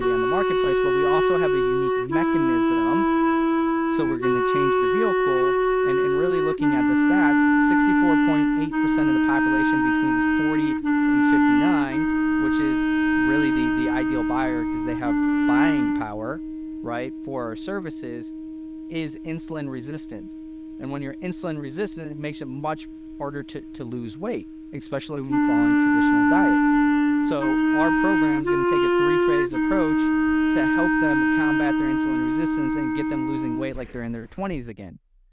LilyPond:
\new Staff \with { instrumentName = "clarinet" } { \time 4/4 \tempo 4 = 57 fis'2 e'2 | fis'2~ fis'16 d'4.~ d'16~ | d'16 dis'2 d'4 dis'8.~ | dis'2~ dis'16 d'4 dis'8.~ |
dis'1~ | dis'1 | d'2 dis'4 f'4 | dis'1 | }